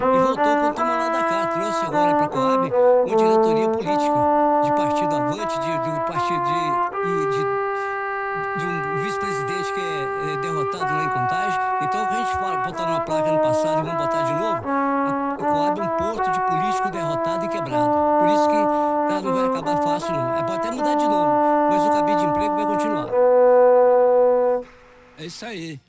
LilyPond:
\new Staff \with { instrumentName = "trombone" } { \time 4/4 \tempo 4 = 78 c'8 d'8 e'4. d'8 c'8 b8 | a4 d'2 e'4 | f'4 g'2.~ | g'2 fis'2~ |
fis'8 e'8 dis'4 e'4 cis'4 | d'8 e'8 fis'4 e'4 d'4~ | d'4 c'8 d'8 e'4 d'4~ | d'2 b2 | }